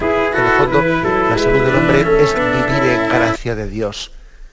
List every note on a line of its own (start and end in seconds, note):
0.00 0.32 E4
0.00 0.67 E4
0.00 0.34 G#4
0.00 1.35 B4
0.32 0.66 F#4
0.32 0.67 A4
0.66 1.01 E3
0.66 1.66 E4
0.66 1.04 B4
1.03 1.34 F#3
1.03 1.36 A4
1.34 1.68 G#3
1.34 2.03 B4
1.34 3.36 E5
1.66 2.05 E3
1.66 2.00 D4
2.03 2.34 A3
2.03 2.37 C#4
2.03 3.36 A4
2.34 2.68 B3
2.34 2.69 D4
2.69 3.36 C#4
2.69 3.36 E4